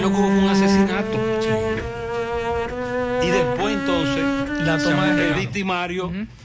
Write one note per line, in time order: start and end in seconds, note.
0.00 0.88 G3
0.88 1.77 A3
1.80 2.69 A#3
2.69 3.59 B3
3.61 4.47 C#4
4.47 5.36 D4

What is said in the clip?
lo que hubo fue un asesinato. Sí. Y después entonces la toma de el victimario